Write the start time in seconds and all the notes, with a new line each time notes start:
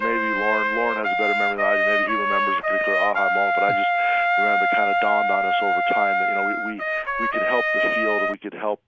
0.00 C5
1.03 F5
1.57 D#5
2.07 C#5
2.63 D#5
3.14 F5
6.78 D#5
7.05 C#5
7.31 D#5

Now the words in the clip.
Maybe Loren Loren has a better memory than I do. Maybe he remembers a particular aha moment. But I just remember that kind of dawned on us over time that you know we we we could help the field. And we could help.